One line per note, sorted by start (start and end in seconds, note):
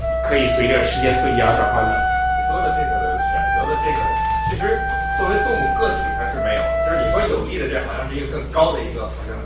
0.00 0.91 E5
0.91 3.18 F#5
3.18 3.62 G5
3.62 4.53 A5
4.57 6.35 G5
6.35 7.26 E5